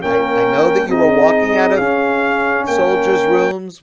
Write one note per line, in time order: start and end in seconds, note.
0.00 0.88 A#3
0.00 0.88 C#4
0.00 0.88 A#4
0.00 0.90 G5
0.88 1.76 C4
0.88 1.77 D#4
0.88 2.65 G#4
0.88 1.76 D#5
1.76 3.51 C#4
1.76 2.66 C#4
1.76 2.64 F5
2.66 3.51 A#3
2.66 3.51 A#4
2.66 3.51 G5